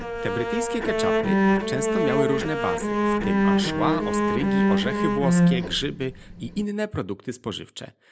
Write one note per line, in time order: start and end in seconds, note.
0.00 0.80 A#3
0.85 1.24 A3
1.24 1.60 G3
1.60 2.40 A3
2.44 2.80 A#3
2.80 3.20 G#3
3.23 3.63 G3
3.64 3.99 D#3
3.99 4.39 G#3
4.42 4.82 G3
4.83 5.21 G#3
5.21 5.61 F3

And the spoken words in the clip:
Te brytyjskie ketchupy często miały różne bazy, w tym anchois, ostrygi, orzechy włoskie, grzyby i inne produkty spożywcze.